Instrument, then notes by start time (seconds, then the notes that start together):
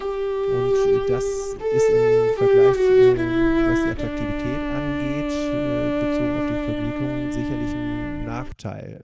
viola
0.00 G4
1.60 A4
2.36 G4
2.75 F#4
3.17 E4
3.97 D4